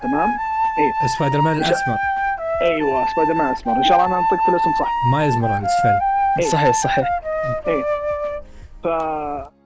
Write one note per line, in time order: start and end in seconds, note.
0.00 0.37 G#5
0.37 1.17 A5
1.17 1.57 A#5
1.59 2.38 G5
2.38 2.78 E5
2.79 3.59 A5
3.64 4.03 G5
4.03 4.83 A5
4.83 5.21 A#5
5.21 5.41 A5
5.41 5.61 G5
5.62 5.99 F5
5.99 6.40 G5
6.43 6.82 A5
6.82 7.01 G5
7.01 7.22 F5
7.22 7.62 D#5
7.63 8.44 D5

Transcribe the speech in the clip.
تمام؟ سبايدر مان الأسمر. أيوه سبايدر مان اسمر إن شاء الله أنا نطقت الاسم صح. مايلز موراليس فعلا. إيه. صحيح صحيح. ف